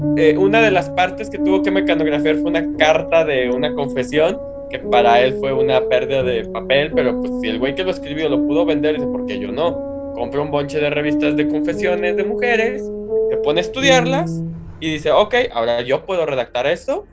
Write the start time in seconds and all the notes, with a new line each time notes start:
0.00 D4
0.67 C#4
1.36 D4
2.77 C#4
3.42 B3
4.13 C#4
4.83 G#3
5.51 A3
6.21 F#3
6.91 B3
7.59 C#4
8.27 D4
8.94 B3
9.66 C#4
11.02 D4
11.71 G#3
13.07 A3
13.80 E3